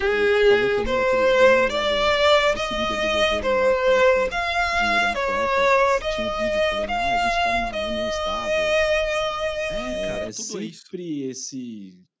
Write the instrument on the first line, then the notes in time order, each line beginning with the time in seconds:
violin
0.00 G#4
0.86 C5
1.69 D5
2.56 D#5
3.42 C5
4.31 F5
5.14 C#5
6.01 D#5
6.88 F5
7.72 D#5